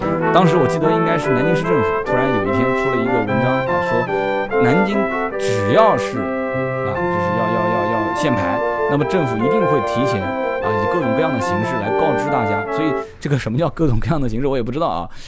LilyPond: <<
  \new Staff \with { instrumentName = "trumpet" } { \time 4/4 \tempo 4 = 147 e'8 fis'8 g'4 a'4 b'4 | c''4 d''4 e''4. f''8 | g''4 a''4 g''4 f''4 | e''4 d''2 e''4~ |
e''4 a''2.~ | a''2 g''4 f''8 g''8~ | g''2 a''4 g''4 | a''4 g''4 f''4 e''4 | }
  \new Staff \with { instrumentName = "horn" } { \time 4/4 b4 e'4. d'4. | a'4 g'2. | c''2 b'4 a'4 | g'8 a'8 b'2 c''4~ |
c''1 | d''2 g'4 c''4 | d''4 c''2.~ | c''4 ais'4 a'4. g'8 | }
  \new Staff \with { instrumentName = "trombone" } { \time 4/4 g8 a8 b4 a4 e'8 b8 | e'4 d'4 c'4. d'8 | e'4 f'8 e'8 d'4 c'8 d'8 | e'8 fis'8 g'2.~ |
g'4 f'2.~ | f'2 e'4 f'4~ | f'4 e'4 f'4 e'4 | f'8 e'8 d'2 cis'4 | }
  \new Staff \with { instrumentName = "tuba" } { \time 4/4 e2 fis4 g4 | a4 b4 c'2 | c4 f4 g4 a8 b8 | c'4 g2 c'4 |
c4 f2 f'8 e'8 | d'8 c'8 ais8 a8 ais8 g8 a4 | ais8 g8 c'8 ais8 a8 ais8 c'4 | f4 g4 a2 | }
>>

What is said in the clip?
当时我记得应该是南京市政府突然有一天出了一个文章啊，说南京只要是。啊，就是要要要要限牌，那么政府一定会提前啊，以各种各样的形式来告知大家。所以这个什么叫各种各样的形式，我也不知道啊，